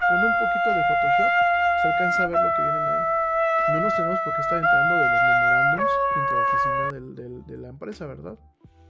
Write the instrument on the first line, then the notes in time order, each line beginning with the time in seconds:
trumpet
0.00 F5
2.32 E5
4.62 F5
5.78 C#5